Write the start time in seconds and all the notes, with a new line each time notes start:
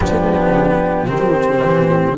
0.00 F3 B3 D4 G4
1.07 D#3 C4 G4 C5
1.64 E3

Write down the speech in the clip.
최근에 보면은 민주노총 같은 경우는